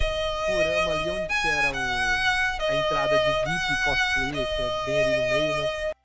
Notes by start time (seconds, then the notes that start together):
0.00 D#5
1.28 G#5
1.73 F#5
2.59 D#5
3.45 F#5
4.34 D#5